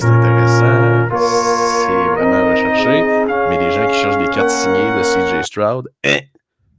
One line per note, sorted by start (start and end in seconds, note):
0.00 1.10 A#2
0.00 1.09 C#4
0.00 1.09 F4
0.00 1.10 A#4
1.09 2.19 A#3
1.09 2.18 F4
1.09 2.73 A#4
1.09 2.16 C#5
2.16 3.27 C4
2.16 3.25 D#5
2.22 3.28 D#4
2.75 4.35 G#4
3.27 4.34 C#4
3.27 5.45 C#4
3.27 4.37 F5
4.34 5.43 A#3
4.34 5.44 A#4
4.34 5.45 F#5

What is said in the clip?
C'est intéressant. C'est vraiment recherché. Mais les gens qui cherchent des cartes signées de CJ Stroud, hein,